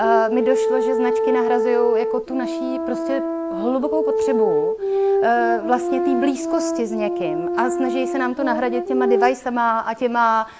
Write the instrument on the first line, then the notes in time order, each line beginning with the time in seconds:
horn
0.00 G4
0.23 A4
2.27 E4
3.80 A4
4.78 G4
5.35 F4
5.60 E4
5.71 F4
6.34 E4
6.85 F4
8.36 D#4
8.62 F4
8.85 G4